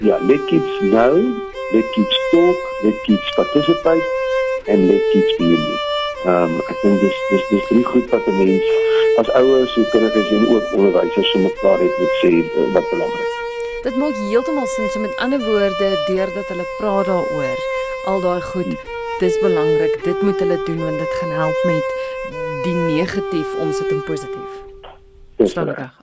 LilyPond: \new Staff \with { instrumentName = "violin" } { \time 4/4 \tempo 4 = 78 g'2 c''2 | d''4 c''4 a'4 d''4 | c''2~ c''8 ais'8 a'4 | d''2 ais'4 c''4 |
ais'2 c''2 | d''4 c''2.~ | c''8 ais'8 a'4 g'4 c''4~ | c''4 b'4 g'2 | }